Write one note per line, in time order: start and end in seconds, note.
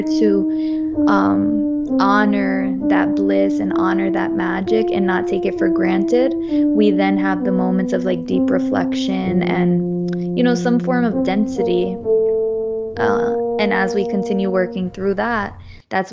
0.00 0.92 D#4
0.94 1.86 D4
1.88 2.80 C4
2.81 3.68 D4
3.68 4.60 E4
4.66 5.56 F4
5.56 6.48 E4
6.48 7.39 D4
7.39 8.31 B3
8.31 9.23 C4
9.26 11.10 F3
11.12 11.56 C4
11.56 12.02 A#3
12.03 12.95 A3
12.96 14.80 A#3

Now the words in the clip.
to, um, honor that bliss and honor that magic and not take it for granted, we then have the moments of like deep reflection and, you know, some form of density. Uh, and as we continue working through that, that's